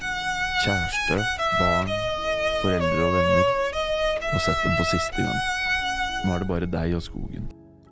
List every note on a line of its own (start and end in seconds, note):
0.00 0.92 F#5
0.92 1.15 G#5
1.17 1.38 F#5
1.38 1.84 E5
1.87 2.79 D#5
2.79 3.72 C#5
3.72 4.19 D#5
4.21 5.11 E5
5.11 6.51 F#5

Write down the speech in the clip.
Kjæreste, barn, foreldre og venner. Du har sett dem for siste gang. Nå er det bare deg og skogen.